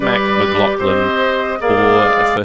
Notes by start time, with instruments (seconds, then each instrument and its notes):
0.00 bassoon G3, clarinet G4, oboe B4, flute D5
0.78 bassoon C4, oboe C5
0.84 flute D#5
1.59 bassoon A#3, clarinet G#4, oboe D5, flute F5
2.02 bassoon G#3